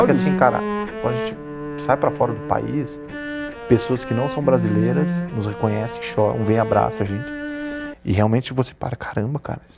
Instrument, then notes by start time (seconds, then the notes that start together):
cello
0.00 F#3
0.42 G#3
0.90 A3
1.32 D3
3.11 D4
3.52 A#3
3.97 C4
4.42 F3
5.29 A#3
6.17 A3
7.07 D4